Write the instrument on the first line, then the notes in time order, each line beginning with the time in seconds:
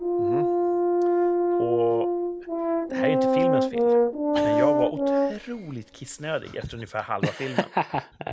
horn
0.00 F4
2.46 E4
2.89 C4
3.71 A#3
4.13 D4
4.93 C#4